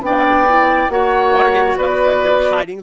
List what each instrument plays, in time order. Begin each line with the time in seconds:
0.00 bassoon B3, clarinet D4, oboe D5, flute G5
0.47 clarinet E4
0.89 bassoon A#3, clarinet F#4, oboe C#5, flute F#5
1.76 bassoon B3, oboe B4, flute D5